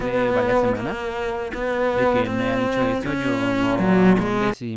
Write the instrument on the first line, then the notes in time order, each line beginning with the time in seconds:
cello
0.00 B3
0.76 A#3
1.54 B3
2.26 C4
3.05 C#4
3.78 F#3
4.18 G#3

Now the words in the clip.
de varias semanas de que él me ha dicho eso, yo decidí